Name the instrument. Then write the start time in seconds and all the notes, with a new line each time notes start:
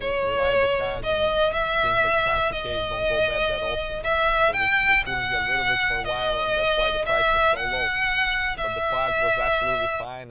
violin
0.00 C#5
1.03 D#5
1.53 E5
2.52 D#5
4.03 E5
4.53 G5
5.06 F#5
6.04 D#5
7.06 E5
7.56 F#5
8.57 E5